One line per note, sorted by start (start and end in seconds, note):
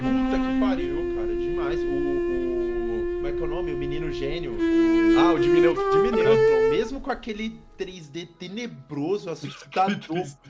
0.00 0.77 C4
0.77 4.58 F4
4.58 5.35 E4
5.36 5.74 F4
5.75 6.12 G4
6.12 6.89 A4